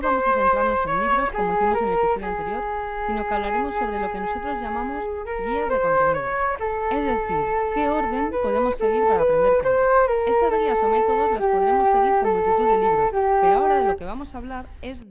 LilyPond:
\new Staff \with { instrumentName = "flute" } { \time 4/4 \tempo 4 = 137 c''2 cis''4 gis'4 | ais'4 gis'2.~ | gis'1 | ais'4 c''4 cis''4 a'4~ |
a'2. b'4 | a'4 b'4 c''4 ais'4 | a'2 g'2 | a'2 g'2 | }